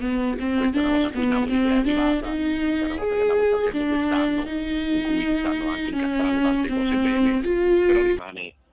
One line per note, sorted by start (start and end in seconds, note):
0.00 0.37 B3
0.39 0.73 C4
0.73 1.10 D4
1.14 1.48 B3
1.48 1.85 C4
1.85 2.22 D4
2.25 2.98 D#4
2.98 3.72 G#4
3.72 4.45 D4
4.45 5.93 D#4
5.93 6.67 C#4
6.68 7.42 C4
7.43 8.18 F4